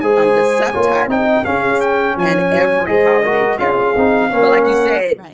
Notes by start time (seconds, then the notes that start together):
0.00 G#3 G#4 C5 G#5
0.71 A#3 F4 C#5
1.07 C4 D#4 D#5 G5
1.44 C#4 G#4 F5
1.80 G5
2.14 F3 C#5 G#5
2.51 F#3
2.86 G#3 G#4 C5 D#5
3.23 F#4 A#4
3.56 C#4 F4 G#4 F5
3.96 C4 D#4
4.30 A#3 C#4 A#4
4.64 F#5